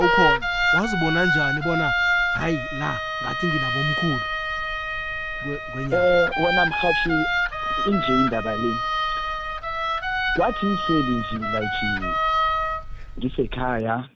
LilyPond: \new Staff \with { instrumentName = "oboe" } { \time 4/4 \tempo 4 = 150 ais'4 f''4 fis''2 | f''2 dis''2~ | dis''1~ | dis''2~ dis''8. f''4 g''16~ |
g''8. gis''4 f''4 dis''4 e''16~ | e''8. dis''2.~ dis''16 | e''4 fis''4 dis''2~ | dis''8 e''8 fis''4 dis''2 | }